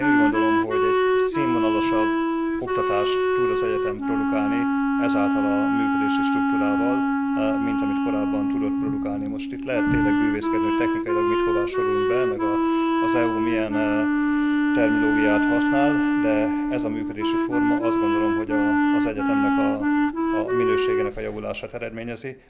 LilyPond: \new Staff \with { instrumentName = "clarinet" } { \time 4/4 \tempo 4 = 91 d'8 e'8 fis'4 e'2 | fis'2 cis'2~ | cis'1~ | cis'2~ cis'8. d'4 e'16~ |
e'8. f'4 fis'4 e'4~ e'16~ | e'8. d'2.~ d'16~ | d'2 e'8 d'8 e'4 | d'4 cis'4 d'8 e'8 fis'4 | }